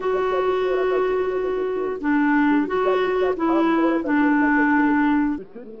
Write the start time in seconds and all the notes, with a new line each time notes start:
0.00 F#4
2.00 D4
2.67 F#4
3.36 E4
4.04 D4